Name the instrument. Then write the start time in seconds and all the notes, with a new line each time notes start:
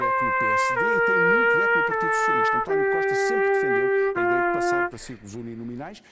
trumpet
0.00 C5
0.76 A#4
1.90 A4
2.68 G4
4.15 F4